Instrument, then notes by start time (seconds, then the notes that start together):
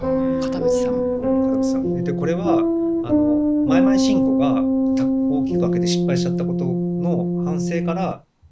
tuba
0.01 C4
0.60 B3
1.22 C4
1.83 F3
2.44 E4
3.08 D4
3.66 C4
5.49 F3